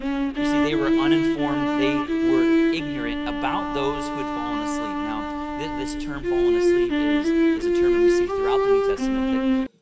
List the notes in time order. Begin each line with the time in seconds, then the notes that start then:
0.00 C#4
0.36 D4
0.70 E4
1.38 D4
2.08 E4
2.78 D4
6.23 F4
6.89 D4
7.24 E4
7.61 F4
8.27 G4
8.98 C4